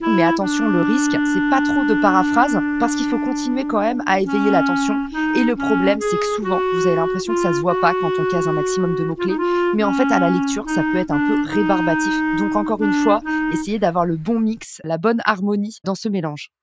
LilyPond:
\new Staff \with { instrumentName = "clarinet" } { \time 4/4 \tempo 4 = 141 e'4 d'2.~ | d'1~ | d'2 cis'2 | dis'4 cis'4 gis'4 fis'4~ |
fis'4 f'4 fis'2~ | fis'4. f'16 dis'16 f'4 cis'4~ | cis'4 dis'4 d'4 dis'4~ | dis'2 d'4 dis'4 | }